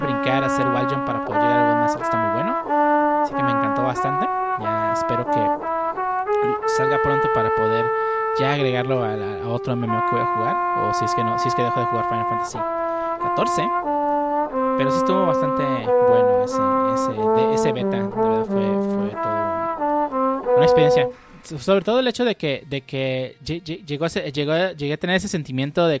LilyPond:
\new Staff \with { instrumentName = "trombone" } { \time 4/4 \tempo 4 = 91 cis'2 d'4 e'4 | d'4 cis'4 fis'4 e'4 | d'8 e'8 fis'8 gis'8 a'2~ | a'4 g'2 f'4~ |
f'2. e'4 | f'4 d'4 c'2 | b4 c'4 a4 g8 a8 | g4 e'4 d'8 c'8 b4 | }